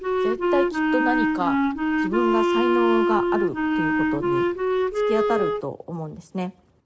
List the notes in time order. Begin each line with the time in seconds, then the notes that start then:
0.00 F#4
0.38 F4
0.70 D#4
1.38 C#4
1.74 D#4
2.10 F4
3.52 D#4
4.19 F4
4.54 F#4
4.91 G#4